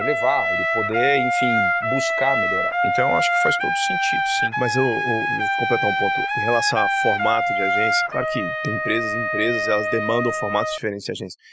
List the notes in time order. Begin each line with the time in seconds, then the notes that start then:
0.00 E5
0.93 F5
1.81 E5
2.72 F5
3.59 G5
4.51 G#5
5.39 G5
6.28 G#5
6.75 G5
7.18 F5
8.11 D#5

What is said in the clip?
Elevar, ele poder, enfim, buscar melhorar. Então então, acho que faz todo sentido, sim. Mas eu, eu, eu completar um ponto. Em relação a formato de agência, claro que tem empresas e empresas, elas demandam formatos diferentes de agência.